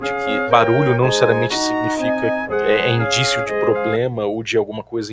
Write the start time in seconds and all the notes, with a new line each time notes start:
0.00 C#4 G#4 C#5 F5
0.25 C4
0.48 A#3 A#4 G5
1.00 G#3 D#4 C5 G#5
1.49 D#4 F#4 D#5 A#5
1.97 C4 D#4 G#5
2.47 G#3 G#4 C5 F#5
2.97 C#4 C#5 F5
3.46 G#3 C5 D#5
3.74 F5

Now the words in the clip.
De que barulho não necessariamente significa é, é, indício de problema ou de alguma coisa